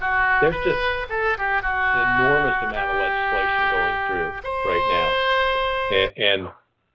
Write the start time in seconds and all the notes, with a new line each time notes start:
0.00 F#4
0.51 B4
1.09 A4
1.37 G4
1.62 F#4
2.75 G4
4.43 C5